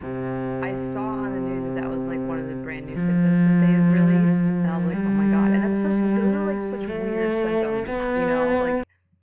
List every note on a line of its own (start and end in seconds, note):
0.01 2.95 C3
2.95 4.92 F3
4.93 6.88 G3
6.88 7.86 A3
7.87 8.83 B3